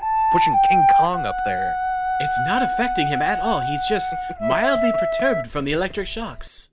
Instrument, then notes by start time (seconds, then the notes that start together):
flute
0.00 A5
0.53 G5
1.11 F#5
4.36 E5